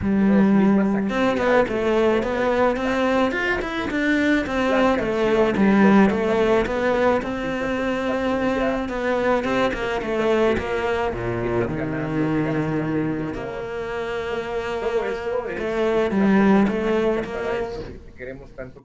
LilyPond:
\new Staff \with { instrumentName = "cello" } { \time 4/4 \tempo 4 = 108 g2 c'8 b8 a4 | b4 c'4 f'8 e'8 d'4 | c'4 a4 g4 a4 | b4 c'2. |
b4 c'8 ais8 a4 ais4 | ais,4 dis2. | ais1 | a4 g4 a4 ais4 | }